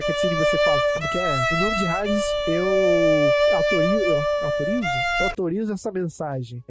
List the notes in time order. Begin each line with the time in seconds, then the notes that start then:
0.00 D5
1.00 E5
2.05 D5
4.81 F5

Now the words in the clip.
A cutscene você fala, como que é? Em nome de Hades, eu autorizo, eu autorizo? Eu autorizo essa mensagem.